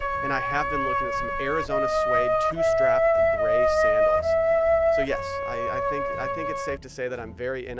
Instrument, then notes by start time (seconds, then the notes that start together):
flute
0.00 C#5
1.68 D#5
2.55 E5
3.36 D#5
4.21 E5
5.08 C#5